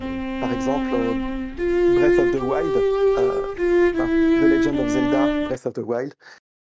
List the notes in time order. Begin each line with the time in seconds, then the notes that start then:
0.00 C4
1.58 F4
2.37 G4
3.57 F4
3.94 E4
4.73 D4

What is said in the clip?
bah oui. par exemple, Breath of the Wild, The Legend of Zelda, Breath of the Wild,